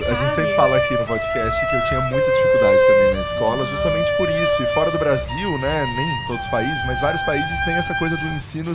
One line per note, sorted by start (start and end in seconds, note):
0.00 1.05 D5
1.07 2.11 E5
2.11 3.14 C5
3.14 5.24 D5
5.27 6.31 A#5
6.31 8.42 G5